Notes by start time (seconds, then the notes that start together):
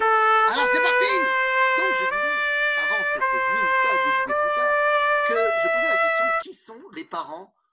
0.00 A4
0.56 B4
1.08 C5
2.10 D5
3.20 C5
4.28 D5
5.35 E5